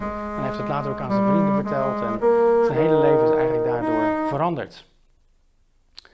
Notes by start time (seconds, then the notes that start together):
0.00 G#3
1.08 G3
1.63 G#3
2.20 A#3
2.72 D#3
3.80 D#4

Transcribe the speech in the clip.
En hij heeft het later ook aan zijn vrienden verteld en zijn hele leven is eigenlijk daardoor veranderd.